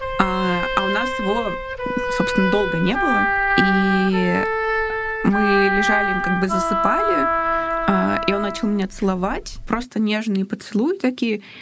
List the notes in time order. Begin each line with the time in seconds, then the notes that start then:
0.00 C5
1.78 B4
2.93 G4
4.12 A4
5.31 G4
6.48 E4